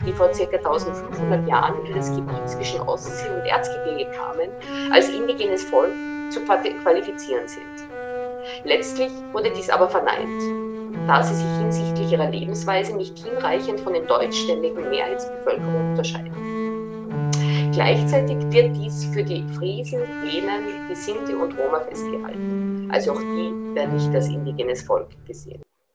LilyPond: \new Staff \with { instrumentName = "double bass" } { \time 4/4 \tempo 4 = 78 gis4 fis8 e8 dis8 cis8 b,4 | b2 cis'4 d'4~ | d'2~ d'16 b4 c'8.~ | c'16 fis8 gis8 a4 e4.~ e16~ |
e4~ e16 c'4 b16 a8. b8.~ | b16 e4 a4 d4.~ d16~ | d2 d'4. cis'8 | b8 a8 g4 a4 d4 | }